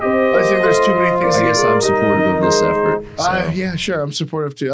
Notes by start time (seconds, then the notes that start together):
0.00 C4 G4 C5 D#5
0.32 A#3
0.62 A3 F4
0.92 F3
1.21 A#3 D5
1.51 G#3 A#4
1.81 G3 D#4 D#5
2.13 D#3
2.41 G#3 C5
2.71 G#4